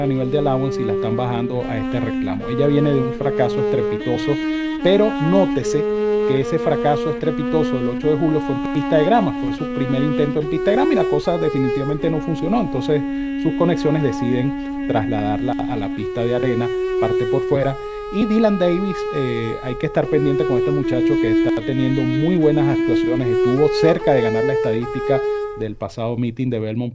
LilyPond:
\new Staff \with { instrumentName = "viola" } { \time 4/4 \tempo 4 = 75 g2 c'4 ais4 | gis4 dis'4 cis'4 gis4 | ais4 b4 cis'2 | b4 fis'4 gis'4 cis'4~ |
cis'1 | fis'2 gis'2~ | gis'4 fis'4 e'4 dis'4 | e'4 fis'8 gis'8 a'4 gis'4 | }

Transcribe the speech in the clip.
a nivel de allowance y la están bajando a este reclamo. Ella viene de un fracaso estrepitoso, pero nótese que ese fracaso estrepitoso del 8 de julio fue en pista de grama, fue su primer intento en pista de grama y la cosa definitivamente no funcionó. Entonces sus conexiones deciden trasladarla a la pista de arena, parte por fuera. Y Dylan Davis, eh, hay que estar pendiente con este muchacho que está teniendo muy buenas actuaciones, estuvo cerca de ganar la estadística del pasado meeting de Belmont